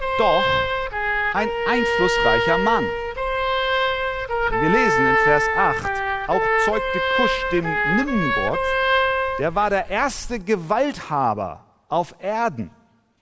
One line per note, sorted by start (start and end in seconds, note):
0.00 0.90 C5
0.91 1.36 G#4
1.36 3.15 A#4
3.16 4.28 C5
4.28 4.51 A#4
4.51 5.82 A4
5.82 6.27 G4
6.31 6.71 A4
6.71 7.61 C5
7.63 8.06 G#4
8.06 8.51 C#5
8.52 9.42 C5